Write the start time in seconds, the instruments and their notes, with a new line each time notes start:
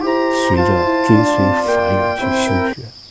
0.00 tuba E4, trombone G4, horn C5, trumpet A#5
0.56 tuba F4, trombone F4, trumpet A5
0.84 tuba E4
1.11 tuba D4, horn D5
1.37 tuba C4
1.65 tuba A#3, trumpet G5
2.17 tuba C4, trombone E4, horn C5
2.46 horn A#4